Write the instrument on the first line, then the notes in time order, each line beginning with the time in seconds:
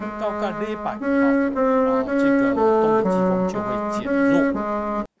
bassoon
0.00 G#3
1.00 C#4
1.54 C4
2.05 C#4
2.55 A3
3.03 F#3
3.52 G#3
4.03 C#4
4.53 G#3